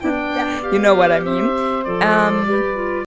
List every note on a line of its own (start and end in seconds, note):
0.00 1.25 B3
0.00 0.61 D4
0.00 1.23 D5
0.00 0.61 G5
0.61 1.83 G4
0.61 1.23 F5
1.24 1.86 C4
1.24 2.46 C5
1.24 1.84 E5
1.84 2.44 F3
1.84 2.46 A4
1.84 3.05 D5
2.44 3.05 G3
2.44 2.74 G4
2.44 3.05 B4
2.74 3.05 F4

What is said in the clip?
Ja. You know what I mean. Ähm,